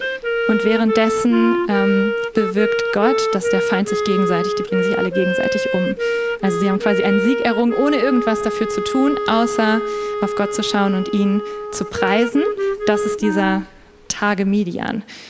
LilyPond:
\new Staff \with { instrumentName = "clarinet" } { \time 4/4 \tempo 4 = 141 c''8 ais'4. a'4 f'4 | ais'4. a'8 ais'4 a'4 | ais'4 gis'2 ais'4 | c''2 ais'4 gis'4 |
ais'2 gis'2~ | gis'1~ | gis'1 | ais'4 gis'8 g'8 gis'4 dis'4 | }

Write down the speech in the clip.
Und währenddessen ähm, bewirkt Gott, dass der Feind sich gegenseitig, die bringen sich alle gegenseitig um. Also sie haben quasi einen Sieg errungen, ohne irgendwas dafür zu tun, außer auf Gott zu schauen und ihn zu preisen. Das ist dieser Tage Midian.